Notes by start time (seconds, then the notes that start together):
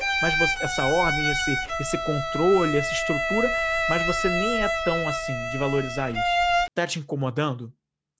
0.00 G5
0.56 F#5
1.68 E5
6.15 F5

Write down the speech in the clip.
mas essa ordem, esse, esse controle, essa estrutura, mas você nem é tão assim de valorizar isso? Está te incomodando?